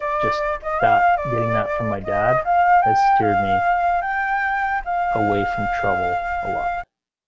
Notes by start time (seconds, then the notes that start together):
0.00 D5
0.62 D#5
0.79 F5
1.16 D5
2.03 D#5
2.44 F5
2.82 G5
3.22 F5
4.01 G5
4.84 F5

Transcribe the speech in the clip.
just that getting that from my dad has steered me away from trouble a lot.